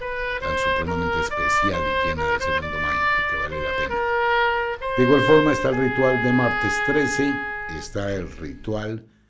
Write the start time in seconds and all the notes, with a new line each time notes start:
0.00 B4
0.41 C5
0.86 A#4
1.30 D5
1.72 C5
2.17 A#4
2.39 C5
2.61 D5
3.50 C5
3.89 A#4
4.81 C5
5.71 G#4